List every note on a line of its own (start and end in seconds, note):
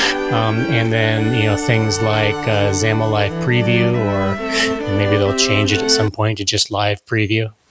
0.00 0.45 B3
0.00 0.46 D4
0.00 0.43 G4
0.00 0.90 G5
0.45 0.88 C#4
0.45 0.89 E4
0.45 3.93 A4
0.88 1.75 D4
0.88 4.37 D4
0.88 3.51 F#5
1.77 3.28 D3
3.28 3.50 E3
3.51 3.94 F#3
3.51 3.93 D5
3.93 4.37 G3
3.93 4.37 B4
3.93 4.80 E5
4.37 4.80 A3
4.37 4.79 C4
4.37 5.02 A4
4.79 5.24 B3
4.79 5.22 D4
4.79 5.23 D5
5.04 5.69 G4
5.23 6.08 C4
5.23 5.66 C4
5.23 5.68 E5
5.66 6.08 A3
5.66 6.08 A4
5.66 6.08 F#5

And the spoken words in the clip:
Um, and then you know things like uh, XAML Live Preview, or maybe they'll change it at some point to just Live Preview.